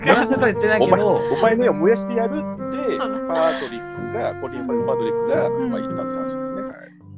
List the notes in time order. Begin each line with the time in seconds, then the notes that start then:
0.00 A3
0.53 A#3
1.58 G3
2.57 C4
3.66 F4
4.67 A#3
5.68 C4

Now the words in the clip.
燃やせとは言ってないけど、お前の絵を燃やしてやるってパートリックがコリン・ファレル・パートリックが、うんまあ、言ったって話ですね。はい。